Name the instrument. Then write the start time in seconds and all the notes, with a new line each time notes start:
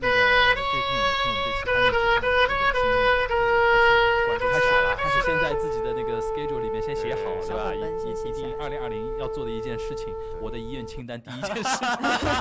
oboe
0.02 B4
0.55 C#5
1.66 B4
1.92 A#4
2.22 B4
2.48 C#5
2.73 B4
3.29 A#4
4.40 B4
4.97 C#5
5.23 B4
5.50 A4